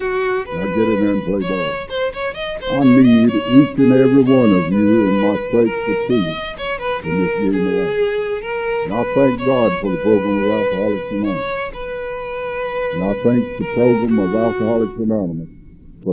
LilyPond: \new Staff \with { instrumentName = "violin" } { \time 4/4 \tempo 4 = 128 fis'4 b'2 cis''4 | c''8 cis''8 dis''8 c''8 cis''8 dis''8 cis''4 | gis'4 cis''4 b'2 | ais'4 dis''4 cis''8 b'8 ais'4 |
gis'2 ais'4 b'4 | cis''4 b'2. | cis''4 b'2.~ | b'4 ais'4 fis'2 | }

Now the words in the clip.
Now get in there and play ball. I need each and every one of you in my search for truth in this game of life. And I thank God for the program of Alcoholics Anonymous. And I thank the program of Alcoholics Anonymous for